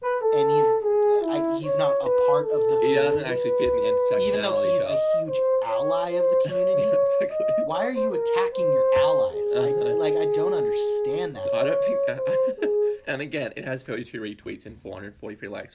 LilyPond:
\new Staff \with { instrumentName = "horn" } { \time 4/4 \tempo 4 = 148 b'8 a'4. gis'4 e'4 | cis''4 b'4 a'2 | b'2. cis''4 | dis''4 c''4 cis''4 c''4 |
cis''2 dis''4 cis''8 c''8 | ais'4 c''2 gis'4~ | gis'1 | cis''2 c''4 gis'4 | }